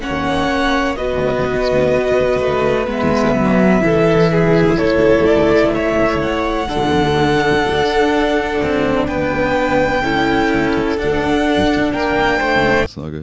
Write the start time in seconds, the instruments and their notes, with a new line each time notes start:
0.00 cello A#3, viola C#4, violin C#5 F#5
0.96 cello B3, viola F#4, violin B4 D#5
2.39 cello A3
2.86 cello G#3, viola B3, violin E5
3.34 cello F#3
3.80 cello E3, viola E4, violin A4
4.31 violin G#4
4.77 cello A3, violin A4 C#5
5.25 violin D5
5.73 violin C#5 E5
6.20 violin F#5
6.67 cello D3, viola D4, violin A4
7.62 cello D4
8.62 cello C4
9.05 cello B3, violin B4 G5
10.03 cello C#4, viola E4, violin A4
10.97 cello D4, viola D4, violin F#5
11.92 cello A#3, violin A#4 G5
12.37 cello A3, violin C5